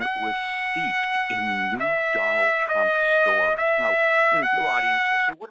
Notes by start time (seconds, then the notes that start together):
0.00 F#5
1.79 E5
2.68 D#5
3.57 E5
4.42 F#5